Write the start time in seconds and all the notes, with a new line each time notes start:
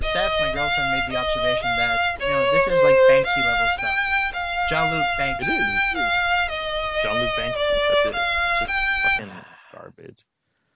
0.02 D#5
0.55 F5
1.10 D#5
1.62 F5
2.19 C#5
2.69 C5
3.23 F5
3.77 G5
4.33 F5
5.41 G5
5.94 F5
6.48 D#5
7.55 D5
8.12 F5
8.67 G5